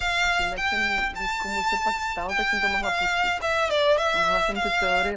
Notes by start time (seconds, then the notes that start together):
0.00 F5
0.56 G5
1.15 A5
2.28 G5
2.83 F5
3.41 E5
3.69 D5
3.97 E5
4.55 F5